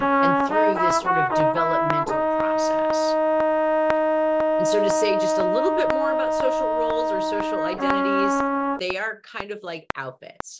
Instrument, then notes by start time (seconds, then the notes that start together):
trombone
0.00 C#4
0.50 D#4
0.75 E4
1.05 F#4
1.30 D#4
1.55 E4
2.08 D#4
7.78 C#4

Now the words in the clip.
and through this sort of developmental process. And so to say just a little bit more about social roles or social identities, they are kind of like outfits.